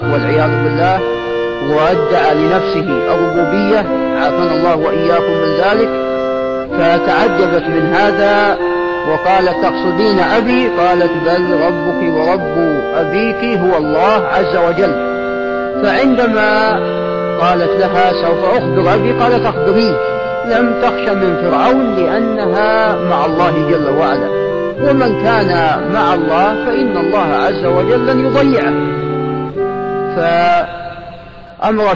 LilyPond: <<
  \new Staff \with { instrumentName = "clarinet" } { \time 4/4 \tempo 4 = 63 ais'4 d''4 e''4 f''4 | e''4 d''4 e''4 f''4 | g''4 a''4 ais''4 a''4~ | a''4 g''4. f''4.~ |
f''8 e''4 d''2 c''8~ | c''8 f''2 e''4 d''8~ | d''2 c''4 d''8 c''8 | b'4 a'2 g'4 | }
  \new Staff \with { instrumentName = "horn" } { \time 4/4 f'4 ais'2 c''8 d''8 | c''4 b'4 c''4 b'4 | c''1 | d''2~ d''8 c''4 d''8~ |
d''4 c''4. b'4 g'8~ | g'8 c''4 d''4. c''4~ | c''8 b'16 a'16 b'4 g'4 a'4 | g'2 fis'4 g'4 | }
  \new Staff \with { instrumentName = "clarinet" } { \time 4/4 d'4 f'4 g'4 f'8 d'8 | e'8 f'8 g'2 f'4 | g'4 f'4 c'4 f'4~ | f'4 g'4. a'4 g'8~ |
g'4 a'16 ais'16 a'4 g'8 f'8 e'8~ | e'8 a'4 g'2 f'8 | a'8 f'8 d'8 g'16 f'16 e'4 d'4~ | d'4 e'4 d'8 c'8 b4 | }
  \new Staff \with { instrumentName = "tuba" } { \time 4/4 ais,4 ais4 a8 g8 a8 b8 | c'4 g4 c'4 d'4 | e'4 f'4 e'4 f'8 e'8 | d'8 c'8 ais4. a4 b8~ |
b8 c'4 f4 g4 c8~ | c8 a4 b4 c'4 a8 | f8 d8 g4 c4 fis4 | g4 c4 d4 g4 | }
>>